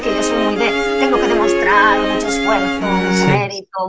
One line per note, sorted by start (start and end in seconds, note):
0.00 0.54 C4
0.00 0.56 D#4
0.00 2.80 G#4
0.00 0.55 D#5
0.54 1.66 C#4
0.54 0.84 C#4
0.54 1.11 F5
0.86 0.96 D#4
0.96 1.10 C#4
1.12 1.70 F4
1.12 1.40 D#5
1.41 1.68 C#5
1.68 2.23 C4
1.68 2.25 D#4
1.68 2.24 D#5
2.23 2.79 C#4
2.23 3.35 C#4
2.23 2.80 F5
2.80 3.35 F#3
2.80 3.35 A#4
2.80 3.35 F#5